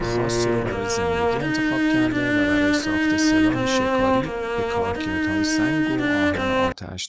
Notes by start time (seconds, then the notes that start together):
0.00 A#2
0.71 A#3
1.40 D#4
2.11 D4
2.82 D#4
3.53 C4
4.24 A#3
4.95 D#4
5.99 D4
6.37 C4